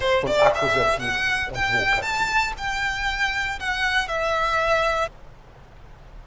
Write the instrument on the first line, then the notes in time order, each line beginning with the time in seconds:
violin
0.00 C5
0.27 D5
0.54 E5
0.99 F#5
1.54 G5
2.02 A5
2.57 G5
3.59 F#5
4.07 E5